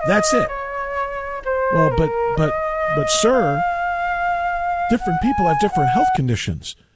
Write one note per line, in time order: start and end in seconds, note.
0.00 0.47 D#5
0.48 1.42 C#5
1.45 1.90 C5
1.90 2.36 A#4
2.36 3.31 D#5
3.32 4.97 F5
4.97 5.21 F#5
5.22 5.69 G#5
5.70 6.17 F#5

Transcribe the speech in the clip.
That's it. Well, but, but, but, sir, different people have different health conditions.